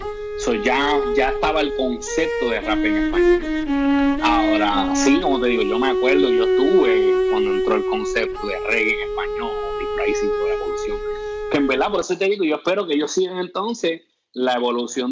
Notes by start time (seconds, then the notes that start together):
0.00 G#4
2.07 A#4
2.62 D#4
3.13 F4
3.42 D#4
3.66 C#4
4.17 D#4
4.72 C#4
5.21 F#4
8.35 G#4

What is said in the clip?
So ya, ya estaba el concepto de rap en español. Ahora, sí, como te digo, yo me acuerdo, yo estuve cuando entró el concepto de reggae en español y por ahí siguió la evolución que en verdad, por eso te digo, yo espero que ellos sigan entonces la evolución